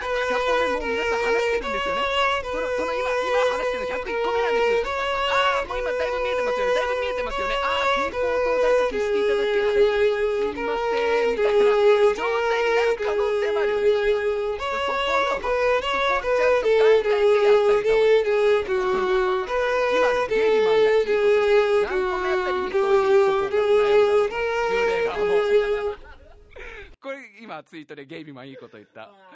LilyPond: \new Staff \with { instrumentName = "violin" } { \time 4/4 \tempo 4 = 74 b'4 ais'4 cis''4 b'4~ | b'4 ais'4 cis''4 b'4~ | b'4 cis''4 b'4 gis'4~ | gis'4 ais'4 gis'4 ais'4 |
gis'2 cis''4 b'8 cis''8 | b'8 a'8 gis'4 a'8 gis'8 fis'4 | b'4 a'4 gis'4 fis'4 | g'4 gis'4 ais'4 gis'4 | }